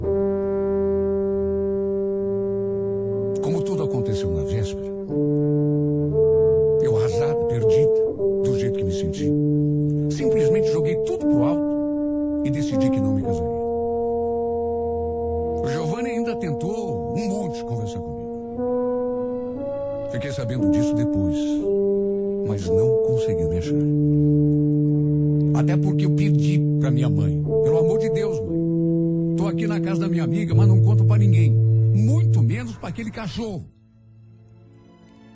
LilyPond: \new Staff \with { instrumentName = "tuba" } { \time 4/4 \tempo 4 = 59 g1~ | g4 d4 a4 ais8 a8 | g4 d4 a4 d'4~ | d'8 c'8 ais2.~ |
ais2~ ais16 b4 cis'8.~ | cis'16 d'4 g4 a4 d8.~ | d2. a4 | e2 a,2 | }